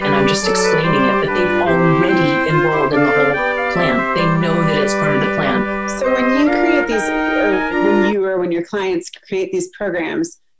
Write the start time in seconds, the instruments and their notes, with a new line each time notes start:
0.00 bassoon G3, viola G4, trumpet B4 D5
0.41 bassoon F#3, viola A4, trumpet A4
0.63 trumpet B4
0.83 bassoon G3, viola G4, trumpet C5
1.25 bassoon G2, trumpet B4
1.46 viola F4
1.65 bassoon C3, viola E4, trumpet G4 C5
2.07 bassoon C4, trumpet C5 G5
2.48 bassoon F4, viola F4, trumpet C5
2.70 bassoon E4, viola G4
2.90 bassoon D4, viola A4, trumpet D5 F5
3.13 bassoon C4
3.33 bassoon B3, viola G4, trumpet G5
3.57 trumpet F5
3.75 bassoon C4, trumpet E5
3.97 trumpet C5
4.15 bassoon G3, trumpet D5
4.40 trumpet B4
6.03 bassoon C4, trumpet C5 D#5
6.33 bassoon D4
6.45 viola F4, trumpet A#4 F5
6.87 viola D#4, bassoon D#4, trumpet G5
7.52 trumpet G#5
7.70 bassoon D4, viola F4, trumpet A#5